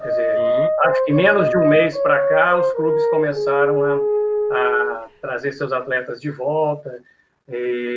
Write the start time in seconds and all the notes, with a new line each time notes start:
0.00 D#5
0.82 C5
1.09 C#5
1.36 D#5
1.92 C#5
2.49 C5
2.74 A#4
3.32 G#4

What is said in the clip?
Quer dizer, uhum. acho que menos de um mês para cá, os clubes começaram a, a trazer seus atletas de volta.